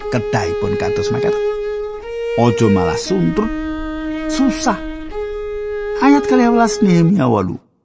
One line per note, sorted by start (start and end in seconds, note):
0.00 2.01 G#4
2.02 3.04 A#4
3.05 5.08 D#4
5.10 7.10 G#4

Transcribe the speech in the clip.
Kedahipun kados makaten. Ojo malah suntrut. Susah. Ayat kali awalas Nehemia walu.